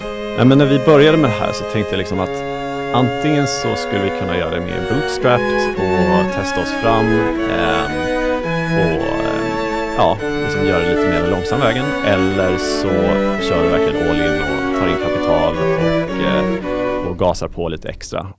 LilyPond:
<<
  \new Staff \with { instrumentName = "violin" } { \time 4/4 \tempo 4 = 112 dis''1 | f''1~ | f''8. fis''4 gis''4 a''4 gis''16~ | gis''4.~ gis''16 fis''2 gis''16~ |
gis''8. a''2~ a''16 fis''4~ | fis''8 e''8 fis''2. | e''2 fis''4. e''8 | d''4 cis''8 d''8 cis''4 b'4 | }
  \new Staff \with { instrumentName = "violin" } { \time 4/4 c''1 | cis''1~ | cis''4.~ cis''16 b'4 cis''4~ cis''16~ | cis''8. gis'4 cis''4 b'4~ b'16~ |
b'8. cis''2~ cis''16 a'4~ | a'2 cis''4 fis'4 | b'4 a'4. g'8 fis'4~ | fis'8. b'4~ b'16 ais'4 fis'4 | }
  \new Staff \with { instrumentName = "viola" } { \time 4/4 gis'1~ | gis'1~ | gis'8. fis'2. cis'16~ | cis'16 dis'8 e'2 dis'4 e'16~ |
e'2. d'4~ | d'2 cis'4 d'4~ | d'4 cis'4 d'4 cis'4 | d'4 g'8 e'8 cis'8 d'16 e'16 d'4 | }
  \new Staff \with { instrumentName = "cello" } { \time 4/4 gis1 | cis2~ cis8. b4~ b16~ | b8. ais4 gis4 fis4 cis'16~ | cis'4~ cis'16 b8 a4 b4 e16~ |
e8. a2~ a16 d4 | d'4. cis'8 b8 ais8 b8 a8 | g4 a4 d'4 ais4 | b4 e4 fis4 b,4 | }
>>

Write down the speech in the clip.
Nej, men när vi började med det här så tänkte jag liksom att antingen så skulle vi kunna göra det mer bootstrapped och testa oss fram um, och um, ja, liksom göra det lite mer den långsamma vägen. Eller så kör vi verkligen all in och tar in kapital och, eh, och gasar på lite extra.